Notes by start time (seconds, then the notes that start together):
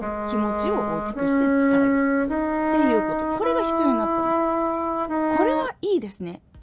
0.00 G#3
1.14 C#4
2.28 D#4
3.41 E4
5.08 D#4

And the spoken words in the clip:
気持ちを大きくして伝えるっていうこと。これが必要になったんです。これはいいですね。